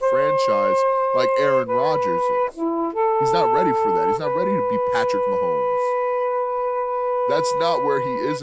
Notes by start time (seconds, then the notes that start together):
0.00 C5
1.66 B4
2.54 E4
2.93 A4
4.21 B4